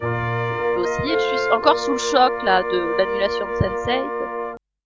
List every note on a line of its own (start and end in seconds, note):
0.00 0.55 A#2
0.00 4.57 F4
0.00 1.06 A#4
0.00 0.81 D5
0.57 1.08 A#3
0.83 1.06 D#5
1.06 1.62 A3
1.06 1.60 C5
1.06 1.60 F5
1.62 4.57 A#3
1.62 4.57 A#4
1.62 4.57 D5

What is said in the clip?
Je peux aussi dire, je suis encore sous le choc, là, de l'annulation de Sense8.